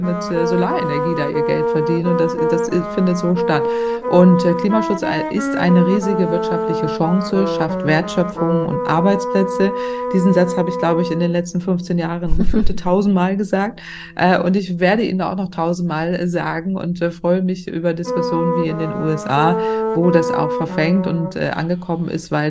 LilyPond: \new Staff \with { instrumentName = "bassoon" } { \time 4/4 \tempo 4 = 90 gis8 ais8 b4 ais4 b8 ais8 | gis4 ais4 b4 e'8 dis'8 | cis'8 b8 a4. gis8 e8 fis8 | gis8 e8 b2.~ |
b4 e2.~ | e1~ | e2. b4 | gis4 a4 b4 fis4 | }